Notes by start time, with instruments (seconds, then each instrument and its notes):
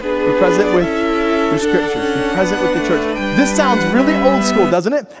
0.00 cello B3, viola D4, violin G#4 B4
0.61 violin D5
0.79 cello C#4, viola E4, violin A4 E5
1.60 cello D4, viola D4, violin F#5
1.97 cello C#4
2.35 cello B3, violin B4
2.77 cello A3
3.14 cello G3, violin G5
3.56 violin F#5
3.94 viola C#4, violin E5
4.38 viola B3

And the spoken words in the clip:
Be present with your scriptures, be present with the church. This sounds really old school, doesn't it?